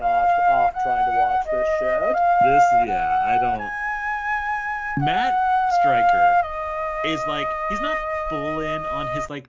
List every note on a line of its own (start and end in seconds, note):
0.00 0.71 F5
0.73 1.44 F#5
1.44 2.13 D#5
2.13 2.85 F5
2.86 3.57 F#5
3.57 4.99 G#5
4.99 5.70 F#5
5.70 6.42 F5
6.42 9.28 D#5